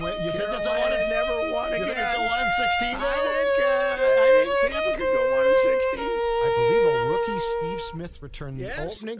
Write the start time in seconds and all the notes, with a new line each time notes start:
0.00 D#5
1.95 F5
2.99 C#5
3.97 C5
4.45 C#5
4.71 D#5
4.99 C5
5.96 A#4